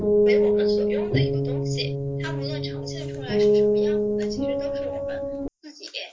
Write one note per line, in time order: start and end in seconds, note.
0.00 1.09 G#3
1.13 3.28 C#3
3.28 4.37 G#3
4.37 5.46 C#4